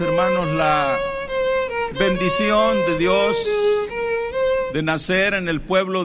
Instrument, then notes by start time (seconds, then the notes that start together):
violin
0.00 C5
0.41 C#5
1.28 C5
1.69 A#4
1.95 C5
2.14 C#5
2.56 C5
3.01 A#4
3.44 G#4
3.89 A#4
4.31 C5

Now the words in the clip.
hermanos, la bendición de Dios de nacer en el pueblo